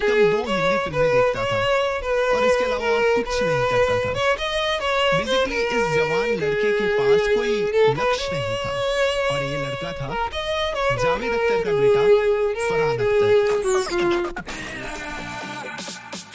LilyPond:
\new Staff \with { instrumentName = "violin" } { \time 4/4 \tempo 4 = 134 gis'4 cis''4 b'4 cis''4~ | cis''8 b'4.~ b'16 ais'4 b'8.~ | b'4~ b'16 cis''8 dis''4 cis''4 c''16~ | c''16 ais'2 gis'4.~ gis'16~ |
gis'4~ gis'16 a'8 b'8 cis''4.~ cis''16~ | cis''2~ cis''8 ais'8 dis''4 | cis''8 b'8 ais'4 gis'2 | ais'4 gis'4. fis'8 f'4 | }